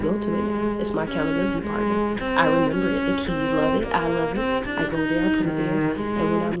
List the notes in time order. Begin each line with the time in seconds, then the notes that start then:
0.00 G#3
1.07 C#4
1.62 G#3
2.20 C4
2.71 C#4
3.27 C4
3.83 A#3
4.36 C4
4.65 D4
4.93 D#4
5.45 D#3
5.96 G#3